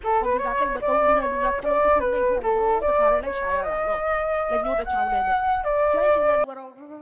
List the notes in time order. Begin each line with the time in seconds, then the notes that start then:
0.03 A4
0.23 B4
0.38 C#5
0.81 D5
1.21 C#5
1.63 D5
1.99 B4
2.43 A4
2.80 D5
3.24 C#5
3.62 D#5
4.63 E5
4.84 F#5
5.63 D5